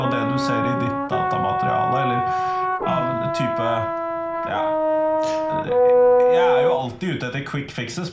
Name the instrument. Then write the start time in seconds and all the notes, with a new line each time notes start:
trombone
0.00 C#4
1.11 F#4
2.83 E4
4.53 D#4
5.66 B3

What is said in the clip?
og det du ser i ditt datamateriale, eller av mm. type Ja jeg er jo alltid ute etter quick fixes,